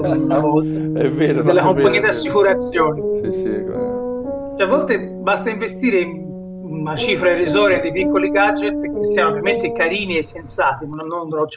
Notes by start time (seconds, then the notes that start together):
0.00 D#3
1.74 D#4
2.23 C#4
2.48 B3
2.75 A#3
2.96 G#3
3.24 F#3
3.74 B3
4.24 C#4
4.70 F#3
6.97 B3
7.18 C#4
7.45 D4
7.72 C#4
7.98 D4
8.93 G#3
9.44 A#3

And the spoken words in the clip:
una volta. è vero. Della compagnia di assicurazioni. Sì, sì. Cioè, a volte basta investire in una cifra irrisoria di piccoli gadget che siano ovviamente carini e sensati, ma non, non